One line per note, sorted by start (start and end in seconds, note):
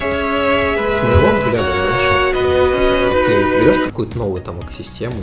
0.00 0.77 C#4
0.00 1.54 G#4
0.00 0.76 C#5
0.00 1.55 E5
0.76 1.54 G#3
0.76 1.54 B4
1.54 2.32 A#3
1.54 3.88 F#4
1.54 2.33 C#5
1.54 2.33 F#5
2.33 2.73 B3
2.33 3.89 B4
2.33 3.10 D#5
2.73 3.12 C#4
3.10 3.90 D#4
3.10 3.88 B4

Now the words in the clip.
с моего взгляда, знаешь, вот а, как это, вот ты берешь какую-то новую там экосистему,